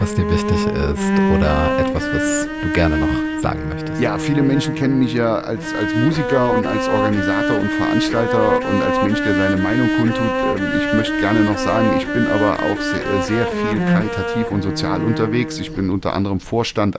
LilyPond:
\new Staff \with { instrumentName = "cello" } { \time 4/4 \tempo 4 = 122 gis2 g4 c'4 | d'4 dis'2 dis4~ | dis2.~ dis8 dis'8~ | dis'8 b4 c'4 d'4 dis'8~ |
dis'8 b4 c'4 d'4 dis'8~ | dis'8 c'4 d'4 dis'4 c'8~ | c'8 d'4 dis'8 d'8 c'8 ais8 gis8 | f8 ais4 dis2~ dis8 | }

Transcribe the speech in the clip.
was dir wichtig ist oder etwas, was du gerne noch sagen möchtest. Ja, viele Menschen kennen mich ja als, als Musiker und als Organisator und Veranstalter und als Mensch, der seine Meinung kundtut. Ähm, ich möchte gerne noch sagen, ich bin aber auch sehr, sehr viel karitativ und sozial unterwegs. Ich bin unter anderem Vorstand